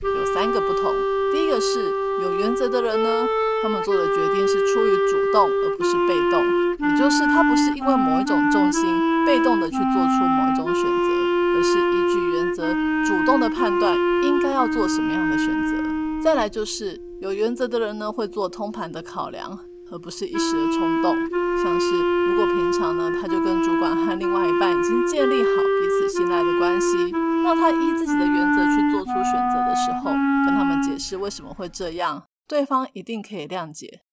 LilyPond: \new Staff \with { instrumentName = "clarinet" } { \time 4/4 \tempo 4 = 62 g'2. a'4 | g'2 f'4 d'4 | c'8 d'8 e'4 c'4 f'4~ | f'4 dis'4 f'4 dis'4~ |
dis'4 f'2.~ | f'4 e'4 f'2 | e'4 f'4 g'4 f'4 | e'4 d'4 b4 cis'4 | }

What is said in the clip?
有三个不同。第一个是有原则的人呢，他们做的决定是出于主动，而不是被动。也就是他不是因为某一种重心被动的去做出某一种选择，而是依据原则主动的判断应该要做什么样的选择。再来就是有原则的人呢，会做通盘的考量，而不是一时的冲动。像是如果平常呢，他就跟主管和另外一半已经建立好彼此信赖的关系，那他依自己的原则去做出选择的时候，跟他们解释为什么会这样，对方一定可以谅解。